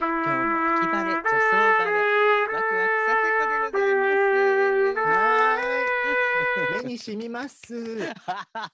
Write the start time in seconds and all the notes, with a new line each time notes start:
0.00 E4
1.24 A4
1.85 G#4
2.47 A4
3.73 G4
4.95 A4
5.56 B4